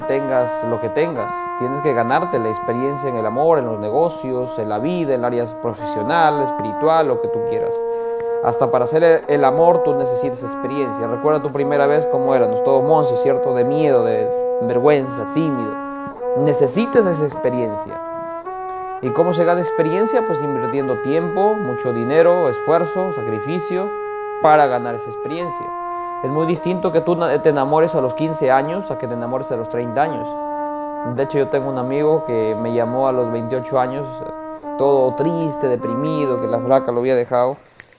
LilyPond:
\new Staff \with { instrumentName = "trombone" } { \time 4/4 \tempo 4 = 52 dis'4 f'2 dis'4~ | dis'4 d'4 ais2 | b4 cis'4 b2~ | b4 cis'4 b8 cis'8 dis'8 e'8 |
fis'8 gis'8 a'4 gis'2~ | gis'2 f'4 dis'4~ | dis'2 d'4 dis'4~ | dis'2 d'4 c'4 | }